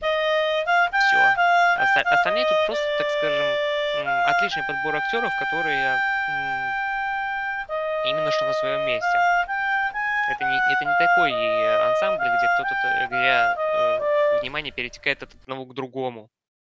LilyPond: \new Staff \with { instrumentName = "clarinet" } { \time 4/4 \tempo 4 = 133 dis''4. f''8 g''4 f''4 | g''8 f''8 dis''4 d''2~ | d''4 f''4 g''2~ | g''1~ |
g''4 dis''2. | f''4 g''4 gis''4 fis''4 | f''4 dis''2 f''4 | g''4 f''4 dis''4 d''4 | }